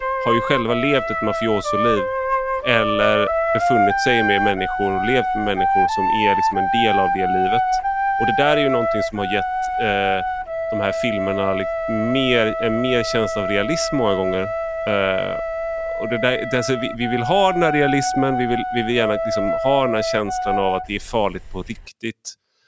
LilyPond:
\new Staff \with { instrumentName = "flute" } { \time 4/4 \tempo 4 = 92 c''4 e''4. d''8 c''4 | d''4 e''8 f''8 g''4 fis''4~ | fis''8 g''8 a''4 g''4 fis''4 | g''4 e''4 fis''2 |
e''1~ | e''1~ | e''2 fis''2~ | fis''4 e''2 fis''4 | }